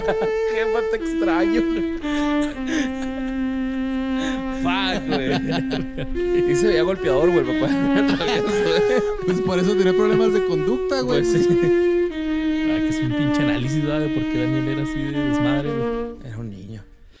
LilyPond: \new Staff \with { instrumentName = "viola" } { \time 4/4 \tempo 4 = 119 a'2 e'2 | d'4 c'2.~ | c'1~ | c'16 f'4. fis'8 f'8 dis'8 cis'8.~ |
cis'16 gis'2 fis'4.~ fis'16~ | fis'2 f'2 | dis'2 d'4 dis'4~ | dis'2 d'4 ais4 | }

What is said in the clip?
jefa, te extraño. Fuck, güey. y se veía golpeador, güey, el papá. pues por eso tenía problemas de conducta, güey. Pues sí. Ah, que es un pinche análisis, ¿verdad? De por qué Daniel era así de desmadre, güey. Era un niño.